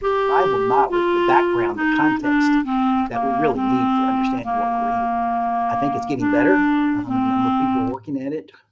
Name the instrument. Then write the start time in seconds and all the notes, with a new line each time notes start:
clarinet
0.01 G4
0.89 F4
1.74 D#4
2.20 D4
2.64 C4
3.11 A#3
3.54 C4
4.43 A#3
6.17 D4
7.06 C4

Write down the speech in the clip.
Bible knowledge, the background, the context that we really need for understanding what we're reading. I think it's getting better. Um, a number of people are working at it.